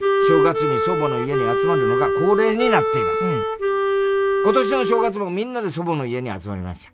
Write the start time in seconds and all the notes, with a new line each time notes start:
0.00 G4
0.51 A4
1.30 G4
2.55 A4
3.59 G4